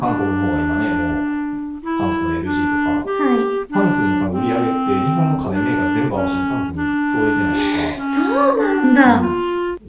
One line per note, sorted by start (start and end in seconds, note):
0.03 1.83 D4
1.83 2.44 E4
2.44 3.04 D4
3.04 3.65 G4
3.69 4.30 D4
4.30 5.50 C4
5.50 6.11 D4
6.12 6.73 C#4
6.73 7.95 D4
7.95 8.56 C#4
8.56 9.17 D4
9.18 9.77 F4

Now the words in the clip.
韓国の方が今ね、もう、サムスンの LG とか、はい。サムスンの多分売り上げって日本の家電メーカー全部合わせてもサムスンに届いてないとか、そうなんだ、うん。